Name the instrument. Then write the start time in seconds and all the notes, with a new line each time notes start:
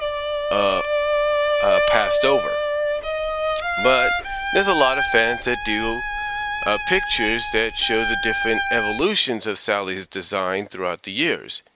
violin
0.00 D5
3.03 D#5
3.61 F5
4.23 G5
5.44 G#5
7.80 G5